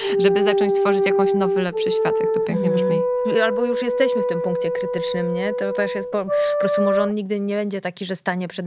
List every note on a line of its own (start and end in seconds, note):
0.00 1.67 G4
1.71 2.52 A4
2.52 6.27 B4
6.27 7.10 D5